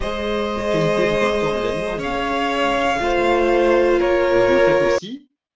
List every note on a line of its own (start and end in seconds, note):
0.00 1.98 G#3
0.00 2.98 G#4
0.00 1.99 C5
0.00 2.00 D#5
1.98 2.98 C#4
1.98 2.99 C#5
1.98 4.00 F5
2.98 4.00 A3
2.98 4.98 F4
2.98 3.99 C5
3.99 4.98 A#3
3.99 4.98 A#4
3.99 4.98 C#5